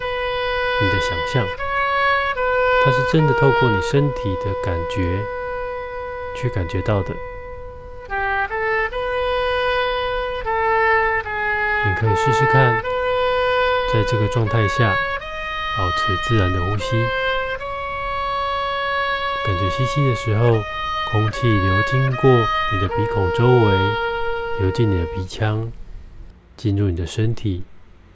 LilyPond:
\new Staff \with { instrumentName = "oboe" } { \time 4/4 \tempo 4 = 76 b'2 cis''4 b'4 | ais'4 b'2.~ | b'2~ b'16 g'8 a'8 b'8.~ | b'4~ b'16 a'4 gis'4 a'8.~ |
a'16 b'2 cis''4 dis''8.~ | dis''4~ dis''16 c''4 cis''4.~ cis''16~ | cis''2 dis''4 cis''4 | dis''4 ais'2. | }